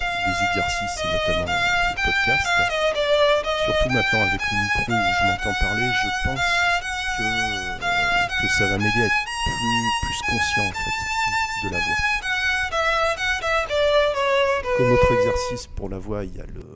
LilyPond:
\new Staff \with { instrumentName = "violin" } { \time 4/4 \tempo 4 = 123 f''2 dis''4 f''4 | g''4 f''8 dis''8 d''4 dis''4 | g''4 gis''4 f''4 fis''4~ | fis''4 f''4 fis''2 |
f''4 fis''4 gis''4 ais''4~ | ais''4 gis''4 a''2 | gis''4 fis''4 e''4 fis''8 e''8 | d''4 cis''4 b'2 | }